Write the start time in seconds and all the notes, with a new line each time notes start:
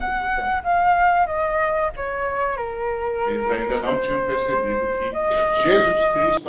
0.00 F#5
0.63 F5
1.26 D#5
1.96 C#5
2.56 A#4
3.85 C5
5.12 D#5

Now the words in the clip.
indo para o templo. Eles ainda não tinham percebido que Jesus Cristo